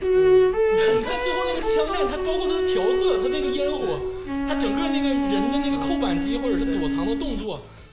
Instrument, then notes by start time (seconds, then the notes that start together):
viola
0.02 F#4
0.53 A4
1.04 B4
1.62 A4
1.87 G4
2.15 F#4
4.25 C#4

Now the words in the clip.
嗯，你看最后那个枪战，它包括它的调色，它那个烟火，它整个那个人的那个扣扳机或者是躲藏的动作，